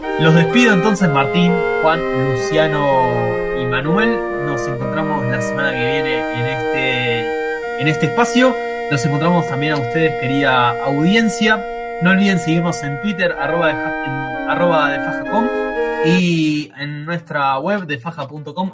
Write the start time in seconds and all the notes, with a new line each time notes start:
0.00 D#4 G4 A#4 G5
0.49 C4 D#5
0.95 G#3 G#4 C5 F5
1.45 A#3
1.89 C4 G4 D#5
2.38 G#3
2.87 F3 G#4
3.82 A#3 F4 A#4 D5
4.29 G#3
4.77 G3 D#4 D#5
5.71 D#3 G5
7.60 A#3 D4 F5
13.33 D#4 G5
14.32 C#4
15.24 C4 G#4 G#5
15.74 A#3 A#4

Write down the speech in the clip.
Los despido entonces, Martín, Juan, Luciano y Manuel. Nos encontramos la semana que viene en este, en este espacio. Nos encontramos también a ustedes, querida audiencia. No olviden seguirnos en Twitter, arroba de fajacom, y en nuestra web de faja.com.